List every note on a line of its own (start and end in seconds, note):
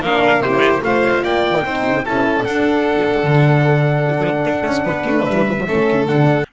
0.00 0.81 A#3
0.00 0.44 D4
0.00 0.43 A#4
0.00 0.42 F5
0.42 0.81 E4
0.42 0.83 G4
0.42 0.82 C5
0.81 1.22 A3
0.81 1.62 F4
0.81 1.23 C5
0.81 1.24 F5
1.23 1.63 A#3
1.23 1.64 D5
1.23 2.05 G5
1.64 2.05 C4
1.64 2.05 D#4
1.64 2.04 C5
2.04 2.44 C#4
2.04 2.41 E4
2.04 4.84 A4
2.04 2.44 A5
2.41 5.63 D4
2.41 3.23 D4
2.41 5.25 F#5
3.23 4.44 D3
4.44 4.64 D4
4.64 4.84 C#4
4.84 5.04 B3
4.84 5.64 B4
5.07 5.27 A3
5.25 5.67 G3
5.25 6.05 E5
5.66 6.08 A3
5.66 6.06 C#4
5.66 6.44 A4
6.07 6.44 D3
6.07 6.44 D4
6.07 6.44 F#5